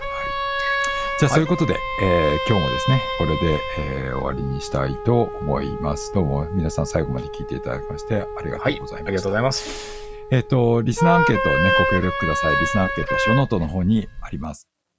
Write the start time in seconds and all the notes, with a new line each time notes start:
0.00 C#5
1.45 C5
4.23 G#4
10.96 A#4
11.33 C5
12.01 C#5
13.07 C5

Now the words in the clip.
はい。じゃあ、そういうことで、はい、えー、今日もですね、これで、えー、終わりにしたいと思います。どうも皆さん最後まで聞いていただきましてありがとうございます。はい、ありがとうございます。えっ、ー、と、リスナーアンケートをね、ご協力ください。リスナーアンケート、ショーノートの方にあります。